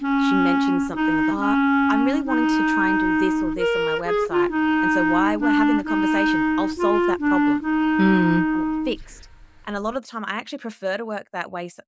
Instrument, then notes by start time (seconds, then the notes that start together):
clarinet
0.00 C#4
0.93 D#4
1.36 C#4
2.24 D#4
3.56 A#4
4.04 G#4
4.30 F4
4.49 D#4
5.37 D4
5.83 D#4
6.76 F4
7.18 D4
7.60 D#4